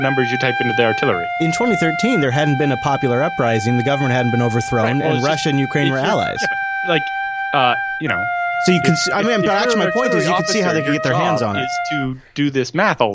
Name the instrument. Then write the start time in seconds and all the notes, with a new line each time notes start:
trumpet
0.00 G5
1.11 F5
2.30 G5
6.06 F5
6.35 G5
8.06 F5
9.21 D#5
11.51 F5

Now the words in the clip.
numbers you type into the artillery. In 2013, there hadn't been a popular uprising. The government hadn't been overthrown, Right, well, and Russia just- and Ukraine were allies. Yeah, but like, uh, you know, so you can. if- see, I mean, if but you're actually, my point is, you can see how they can get their hands on it. Is to do this math all